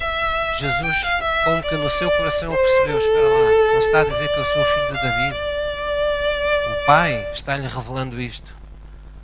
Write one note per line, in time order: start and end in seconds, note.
0.00 0.61 E5
0.62 0.82 F5
0.82 1.03 G5
1.03 1.20 F5
1.20 1.62 E5
1.62 2.45 D5
2.50 2.87 C5
2.87 4.09 A4
4.09 4.92 D5
4.94 5.31 F5
5.31 7.36 D5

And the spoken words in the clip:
Jesus, como que no seu coração ele percebeu: Espera lá, ele está a dizer que eu sou o filho de David. O Pai está-lhe revelando isto.